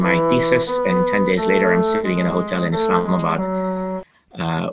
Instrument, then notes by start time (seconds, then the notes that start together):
bassoon
0.00 E3
0.65 B3
1.37 A3
2.03 G#3
2.71 A3
3.02 G#3
3.36 F#3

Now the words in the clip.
my thesis, and 10 days later, I'm sitting in a hotel in Islamabad uh,